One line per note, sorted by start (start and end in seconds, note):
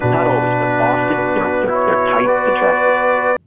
0.00 1.14 B2
0.00 1.68 D4
0.00 2.23 F#4
0.00 1.70 B4
1.14 3.37 B3
1.68 2.24 E4
1.68 2.27 C#5
2.23 3.37 F#4
2.23 3.36 B4
2.23 3.37 D5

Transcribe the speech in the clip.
Not always, but often they're they're they're tight, contracted.